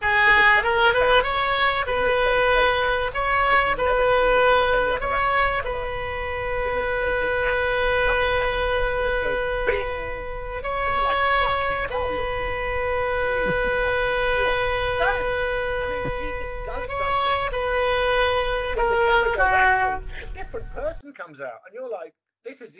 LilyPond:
\new Staff \with { instrumentName = "oboe" } { \time 4/4 \tempo 4 = 96 gis'4 ais'8 b'8 cis''4 b'4~ | b'4 cis''4 b'2 | cis''4 b'2.~ | b'1~ |
b'4 cis''2 b'4~ | b'1~ | b'2. cis''4 | b'2 ais'4 fis'4 | }